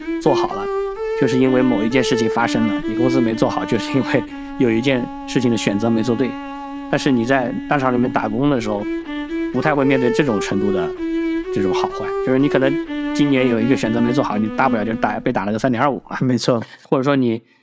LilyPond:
\new Staff \with { instrumentName = "viola" } { \time 4/4 \tempo 4 = 126 e'8 f'8 g'4 a'4 d'4 | a'4 d'4 e'4 d'4~ | d'4 cis'2.~ | cis'1~ |
cis'2 fis'8 e'8 d'8 e'8 | fis'16 g'16 a'4 g'8 fis'4 e'4 | fis'4 g'4 fis'8 e'8 d'4 | b8 cis'8 d'4 b2 | }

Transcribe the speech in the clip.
做好了。就是因为某一件事情发生了，你公司没做好，就是因为有一件事情的选择没做对。但是你在大厂里面打工的时候，不太会面对这种程度的这种好坏。就是你可能今年有一个选择没做好，你大不了就打被打了个三点二五嘛。没错，或者说你